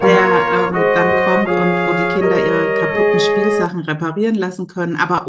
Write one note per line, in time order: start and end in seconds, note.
0.00 0.72 A#3
0.00 0.72 F4
0.00 0.74 A#4
0.00 0.73 C#5
0.72 1.10 G#3
0.72 1.45 F#4
0.72 1.45 C5
0.72 1.46 D#5
1.10 1.45 F#3
1.45 2.17 F3
1.45 2.20 G#4
1.45 3.64 C#5
1.45 2.19 F5
2.17 2.91 G3
2.17 2.94 A#4
2.17 3.66 D#5
2.93 3.66 G#3
2.93 3.66 G#4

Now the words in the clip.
der ähm, dann kommt und wo die Kinder ihre kaputten Spielsachen reparieren lassen können, aber